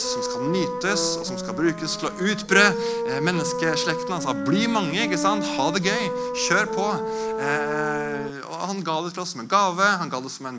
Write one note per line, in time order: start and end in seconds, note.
0.00 0.83 B3
0.83 1.24 E3
1.24 1.63 F#3
1.63 2.46 G#3
2.48 3.31 A#3
3.31 4.12 B3
4.12 4.95 C#4
4.96 5.80 D4
5.81 6.64 B3
6.64 8.30 A3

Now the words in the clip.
som skal nytes og som skal brukes til å utbre eh, menneskeslekten. Han sa 'bli mange', ikke sant? ha det gøy, kjør på. Eh, og Han ga det til oss som en gave, han ga det som en